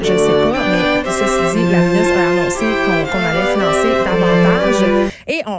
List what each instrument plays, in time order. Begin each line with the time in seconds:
0.00 cello D3, viola A3, violin F#4 D5
0.52 cello B3, viola D4, violin D5 G5
1.01 cello C4, viola G4, violin C5 E5
1.52 cello F3, viola F4, violin A5
2.06 cello F4
2.53 cello E4, viola G4, violin G5
3.04 cello A3, violin F5
3.10 viola A4
3.31 cello B3, viola G4, violin D5
3.59 cello C4, violin E5
3.84 violin C5
4.06 cello F3, viola A4, violin D5
4.58 cello G3, viola G4, violin B4
4.83 viola F4